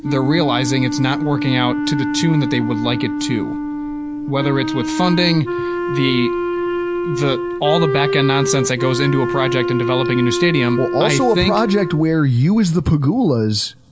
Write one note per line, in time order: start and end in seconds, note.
0.00 4.33 D4
4.33 5.42 D#4
5.43 7.61 F4
7.61 8.70 G4
8.76 12.03 F4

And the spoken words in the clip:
they're realizing it's not working out to the tune that they would like it to. Whether it's with funding, the the all the back end nonsense that goes into a project and developing a new stadium. Well, also I a think- project where you, as the Pegulas,